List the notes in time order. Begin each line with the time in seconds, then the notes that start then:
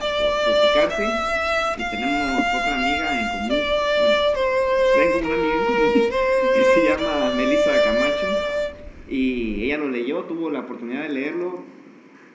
0.00 D5
0.89 E5
1.79 F5
3.49 D5
4.34 C5
5.23 A#4
6.10 C5
6.98 D5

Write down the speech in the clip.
por publicarse y tenemos otra amiga en común, bueno, tengo una amiga en común que se llama Melissa Camacho y ella lo leyó, tuvo la oportunidad de leerlo